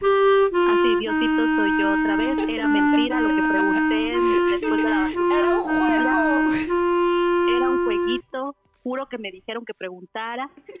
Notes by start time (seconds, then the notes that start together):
0.01 G4
0.50 F4
1.05 D#4
2.59 D4
3.07 D#4
4.10 F4
4.59 D#4
5.13 F4
5.63 D#4
6.65 F4